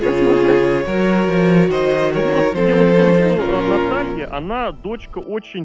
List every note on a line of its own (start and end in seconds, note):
0.00 0.86 C#3
0.00 0.85 F4
0.00 0.85 G#4
0.00 1.70 C#5
0.85 1.27 F#3
0.85 2.54 F#4
0.85 1.70 A#4
1.27 1.68 F3
1.68 2.52 D#3
1.68 2.12 C5
1.68 2.12 D#5
2.13 2.55 A#4
2.13 2.54 C#5
2.52 3.36 F3
2.52 2.96 C4
2.52 3.35 A4
2.52 3.39 C5
2.96 3.17 C#4
3.18 3.37 D#4
3.35 4.23 A#2
3.35 4.21 C#4
3.35 4.20 F4
3.35 4.24 A#4